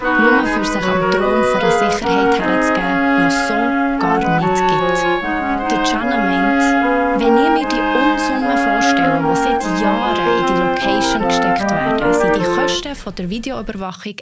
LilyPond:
<<
  \new Staff \with { instrumentName = "flute" } { \time 4/4 \tempo 4 = 150 b'2 cis''4 dis''4 | f''4 fis''4 dis''4 f''4~ | f''2 fis''4 a''4 | gis''4 fis''2 f''4~ |
f''2 g''4 gis''4~ | gis''4 f''2 g''4 | gis''2 g''2 | f''4 dis''4 d''4 c''4 | }
  \new Staff \with { instrumentName = "oboe" } { \time 4/4 fis'4 gis'8 b'4 ais'8 b'4~ | b'4 ais'4 gis'2~ | gis'2 a'8 b'8 cis''4~ | cis''2 c''4 gis'4~ |
gis'2 ais'4 c''4~ | c''4 gis'2 ais'4 | c''2.~ c''8 ais'8 | a'4 g'4 f'8 g'8 a'4 | }
  \new Staff \with { instrumentName = "clarinet" } { \time 4/4 dis'2 fis'2 | gis'4 cis'4 dis'4 cis'4~ | cis'2. fis'4~ | fis'8 f'8 dis'8 cis'8 dis'4 cis'4~ |
cis'2. dis'4~ | dis'4 cis'2. | dis'4 f'2 e'4 | c'4 ais8 c'8 d'8 dis'8 f'4 | }
  \new Staff \with { instrumentName = "bassoon" } { \time 4/4 b8 ais8 gis4 fis4 b4 | ais8 gis8 ais4 c'4 cis'4~ | cis'2 a8 gis8 fis4 | f4 gis2 cis4 |
cis'4 b4 ais4 gis4~ | gis4 cis4 cis'8 c'8 ais4 | gis8 g8 gis8 ais8 c'4 c4 | f4 g8 a8 ais4 f4 | }
>>